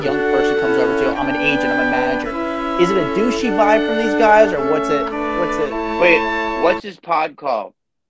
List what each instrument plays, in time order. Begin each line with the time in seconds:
0.00 cello D4, saxophone F#4, viola A4, oboe F#5
0.59 cello C#4, saxophone E4
1.14 cello B3, saxophone D4, viola B4, oboe G5
2.25 cello C#4, saxophone E4, oboe E5
2.85 viola A4
3.42 cello D4, saxophone D4, oboe F#5
4.53 cello A3, saxophone C#4, oboe E5
5.09 saxophone D4, viola B4, oboe D5
5.66 saxophone E4, viola C#5, oboe A5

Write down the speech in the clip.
young person comes over to you. I'm an agent. I'm a manager. Is it a douchey vibe from these guys, or what's it? What's it? Wait, what's this pod called?